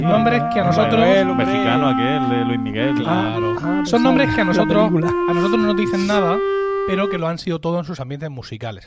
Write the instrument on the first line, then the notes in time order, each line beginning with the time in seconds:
clarinet
0.00 A#3
1.10 C4
2.76 D4
3.03 D#4
3.32 F4
3.60 D4
3.90 D#4
4.98 F4
6.09 G4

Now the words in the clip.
nombres que a nosotros... Hombre. Mexicano aquel, de Luis Miguel. Claro. Ah, ah, son nombres que a nosotros, a nosotros no nos dicen nada, pero que lo han sido todo en sus ambientes musicales.